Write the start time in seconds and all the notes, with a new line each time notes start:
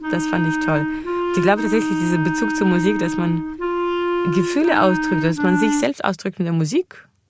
0.00 D#4
1.02 F4
1.53 D#4
3.58 F4
4.60 D#4
5.34 D4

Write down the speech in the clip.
Das fand ich toll. Und ich glaube tatsächlich, dieser Bezug zur Musik, dass man Gefühle ausdrückt, dass man sich selbst ausdrückt mit der Musik,